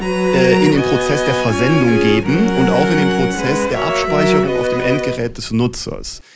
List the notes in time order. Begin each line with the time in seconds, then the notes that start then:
0.00 F#3 F#4 B4 A#5
0.39 A#4
0.74 B3 D#5 G#5
1.48 C#4 F4 C#5
1.89 G#4
2.23 F#3 C#4 A#4 F#5
3.36 G#3 B4
3.70 A#3 F#4 C#5 E5
4.07 F#3 A#4
4.46 B3 B4 D#5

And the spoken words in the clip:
äh, in den Prozess der Versendung geben und auch in den Prozess der Abspeicherung auf dem Endgerät des Nutzers.